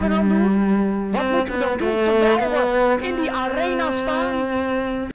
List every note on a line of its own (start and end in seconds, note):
0.00 1.16 G3
1.16 1.46 C4
1.49 1.79 B3
1.80 2.39 A3
2.39 2.99 B3
3.00 5.10 C4